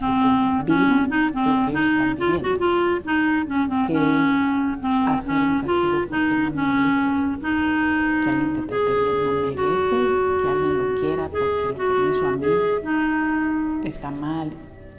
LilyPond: \new Staff \with { instrumentName = "clarinet" } { \time 4/4 \tempo 4 = 138 c'4. cis'4 dis'8 c'4 | dis'4 f'8 fis'8 f'4 dis'4 | cis'8 c'8 cis'2 c'4 | cis'4 f'4 dis'4 cis'4~ |
cis'4 dis'2. | gis'2 fis'2~ | fis'2 gis'4 fis'4~ | fis'8 gis'4 dis'2~ dis'8 | }